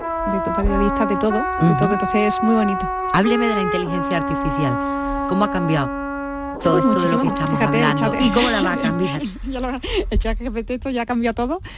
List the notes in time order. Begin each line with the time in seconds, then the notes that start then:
0.00 E4
0.66 C#4
1.28 F#4
3.23 G#4
3.85 C#4
6.61 C4
7.27 C#4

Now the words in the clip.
de periodistas, de todo, de todo, entonces es muy bonito. Hábleme de la inteligencia artificial. ¿Cómo ha cambiado? todo pues esto de lo que estamos hablando y cómo la va a cambiar. el chat GPT esto ya cambia todo.